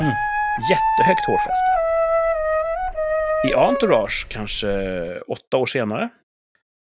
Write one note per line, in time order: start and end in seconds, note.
0.00 0.58 G#5
0.61 1.17 A5
1.17 1.46 G#5
1.47 1.75 F#5
1.75 2.33 E5
2.33 2.62 D#5
2.62 2.75 E5
2.75 2.90 F#5
2.94 3.47 D#5
3.47 4.05 C#5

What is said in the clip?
Mm. Jättehögt hårfäste. I Entourage, kanske åtta år senare,